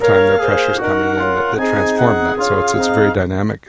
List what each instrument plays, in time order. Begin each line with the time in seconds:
0.00 tuba A#3, trombone A#4, clarinet C#5 F5
0.38 trombone G#4, clarinet C5
0.77 tuba D#4, trombone F#4, clarinet A#4 F#5
1.18 tuba C#4, trombone F4
1.56 tuba C4, trombone D#4, clarinet G#4 G#5
1.97 clarinet F#5
2.37 tuba C#4, trombone F4, clarinet F5
2.76 tuba C4, trombone D#4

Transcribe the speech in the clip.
time, there are pressures coming in that, that transform that. So it's, it's a very dynamic